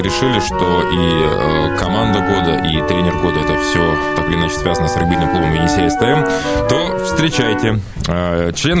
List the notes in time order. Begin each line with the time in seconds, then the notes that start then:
0.00 G#3 F4 B4
0.07 G#5
0.48 F#3 F#4 A#4 A#5
0.92 B3 D#5 G#5
1.37 C#4 F4 C#5
1.62 B4
1.81 F#3 C#4 A4 F#5
2.70 D3 F#4 D5 A5
3.16 D4
4.61 B3 G5
5.06 C#4 E4 A4
5.51 D4 F#5
5.94 A#3 C#4 F#4
6.19 E5
6.40 B3 D4 D5
6.64 E4 G#4
6.83 F#3 F#4 A#4 C#5
7.08 E4
7.30 B2 D4 F#4 B4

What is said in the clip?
решили, что и э, команда года, и тренер года это все так или иначе связано с регбийным клубом Енисей СТМ, то встречайте. Э, член